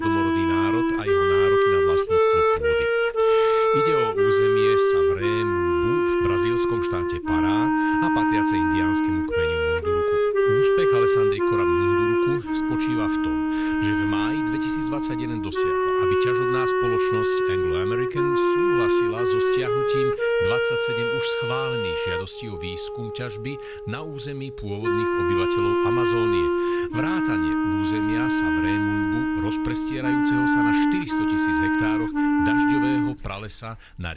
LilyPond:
\new Staff \with { instrumentName = "clarinet" } { \time 4/4 \tempo 4 = 58 e'4 g'4 a'8 ais'8 a'4 | g'4 f'2 dis'4~ | dis'4 ais'8 gis'8 g'4 f'4 | dis'2. fis'4~ |
fis'4. f'4 fis'8 gis'8 ais'8~ | ais'4. gis'2~ gis'8 | f'2 dis'2~ | dis'4 d'4 dis'4 d'4 | }